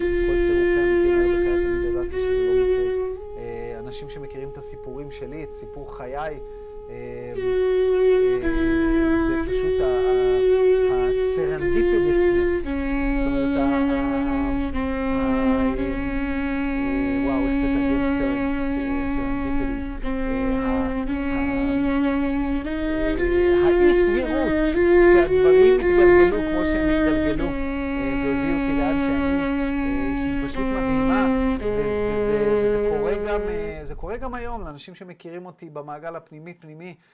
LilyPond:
\new Staff \with { instrumentName = "viola" } { \time 4/4 \tempo 4 = 57 f'2 fis'4 gis'4~ | gis'2. fis'4 | e'4 fis'2 f'4 | cis'2 c'4 cis'4~ |
cis'2. c'4 | cis'4. dis'8 f'4 dis'8 f'8 | fis'8 f'8 dis'4 cis'2~ | cis'4 c'4 gis2 | }